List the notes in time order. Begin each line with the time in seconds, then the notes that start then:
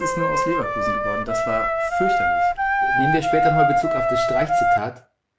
0.00 C5
0.62 D5
1.26 E5
1.90 F5
2.56 G5
3.21 F5
3.82 E5
4.47 F5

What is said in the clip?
ist nur aus Leverkusen geworden? Das war fürchterlich. Nehmen wir später nochmal Bezug auf das Streichzitat.